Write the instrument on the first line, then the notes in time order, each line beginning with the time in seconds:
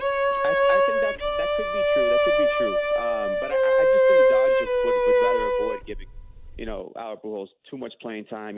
violin
0.00 C#5
1.20 D5
3.50 C5
4.65 B4